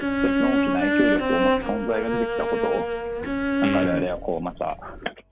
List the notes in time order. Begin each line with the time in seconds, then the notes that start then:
0.00 C#4
0.79 D4
1.19 C4
1.61 A#3
3.25 C#4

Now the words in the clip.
一つの大きな影響力を持つ存在が出てきたことを、なんか我々はこう、また、